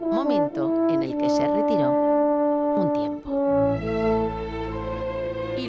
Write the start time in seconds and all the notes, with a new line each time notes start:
0.00 E4
0.23 D4
0.53 E4
1.07 D4
3.25 C#4
3.79 A3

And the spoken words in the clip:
momento en el que se retiró un tiempo. Y